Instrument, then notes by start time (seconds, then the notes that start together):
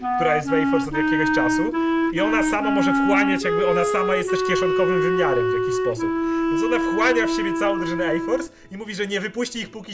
clarinet
0.00 B3
0.43 C#4
0.91 D#4
1.70 E4
2.13 D#4
2.58 C#4
3.40 G#4
4.24 F#4
5.96 E4